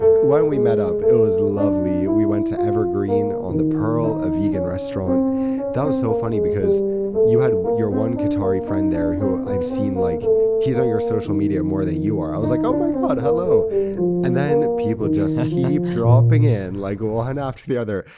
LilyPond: \new Staff \with { instrumentName = "tuba" } { \time 4/4 \tempo 4 = 116 a4 gis4 a4 d'4 | e'4 f'4 ais8. dis4 dis'16~ | dis'8. cis'4 c'4 cis'8 c'8 ais16~ | ais16 gis8 g4 a4 ais8 c'8 d'16~ |
d'16 ais8 dis'8 d'8 c'8 b8 c'8 ais8 a16~ | a8. ais4 dis2~ dis16 | dis'8 d'8 c'8 ais8 a8 g8 f4 | ais4 dis4 f4 ais,4 | }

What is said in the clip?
when we met up, it was lovely. We went to Evergreen on the Pearl, a vegan restaurant. That was so funny because you had your one Qatari friend there who I've seen like he's on your social media more than you are. I was like, "Oh my god, hello." And then people just keep dropping in like one after the other.